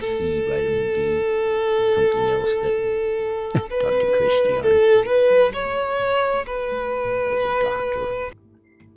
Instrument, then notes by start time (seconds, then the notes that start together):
violin
0.00 A4
3.70 B4
4.62 A4
5.06 B4
5.53 C#5
6.46 B4